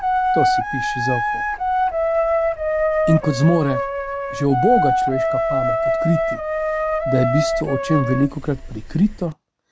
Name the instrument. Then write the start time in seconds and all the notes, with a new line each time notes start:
flute
0.00 F#5
0.60 G#5
1.58 F#5
1.91 E5
2.56 D#5
3.21 C#5
4.47 F#5
5.09 E5
6.36 D#5
6.99 E5
7.65 C#5